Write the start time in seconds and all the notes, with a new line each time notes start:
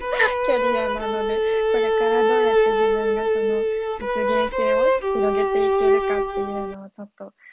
0.00 B4
0.99 A4
4.00 B4
4.51 C5
5.00 G4